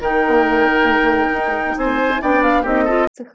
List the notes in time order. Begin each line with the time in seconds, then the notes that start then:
0.00 D#3 D#4 A#4 G5
1.32 D#4
1.77 C4 C5 G#5
2.20 B3 D4 D5 G5
2.42 F5
2.62 C4 D#4 G4 D#5
2.84 F4 A4